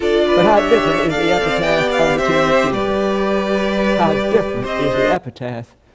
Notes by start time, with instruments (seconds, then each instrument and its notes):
0.00 cello D4, viola F4, violin A4 D5
0.27 violin B4
0.53 viola G4, violin C#5 E5
1.09 viola A4, violin D5 F5
1.39 cello C4
1.61 cello B3, viola G4, violin G5
1.91 violin F5
2.17 cello C4, violin C5 E5
2.71 cello G3, violin B4 D5
4.62 cello C4, violin C5 D#5
4.91 cello D4